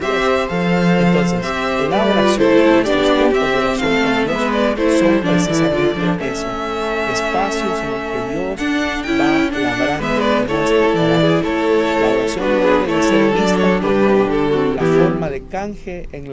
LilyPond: <<
  \new Staff \with { instrumentName = "violin" } { \time 4/4 \tempo 4 = 126 e''4 f''2 e''4 | d''4 c''4 d''4 e''4 | f''4 e''8 d''8 c''4 d''4~ | d''4 e''2.~ |
e''2 fis''4 g''4 | fis''4 e''8 d''8 cis''4 d''4 | cis''2 b'4 cis''4 | d''8 cis''8 b'4 a'4 g'4 | }
  \new Staff \with { instrumentName = "violin" } { \time 4/4 c''1 | b'4 a'4 g'2 | a'4 b'4 a'2~ | a'1~ |
a'1~ | a'4 b'4 a'4. gis'8 | a'2 fis'8 gis'8 a'4~ | a'4 g'4. fis'8 e'4 | }
  \new Staff \with { instrumentName = "viola" } { \time 4/4 g'4 a'2 g'4~ | g'8 f'8 e'4 d'4 c'4~ | c'4 b4 e'4 d'8 e'8 | f'8 d'8 cis'2.~ |
cis'2 d'4 e'4 | d'4 b4 e'2~ | e'2 d'4 e'4 | d'2~ d'8 c'8 b4 | }
  \new Staff \with { instrumentName = "cello" } { \time 4/4 c'4 f2 c'4 | g4 a4 b4 c'4 | a4 gis4 a8 g8 f8 e8 | d8 f8 a2.~ |
a2 d'4 cis'4 | d'4 gis4 a4 e4 | a2 b4 a8 g8 | fis4 g4 d4 e4 | }
>>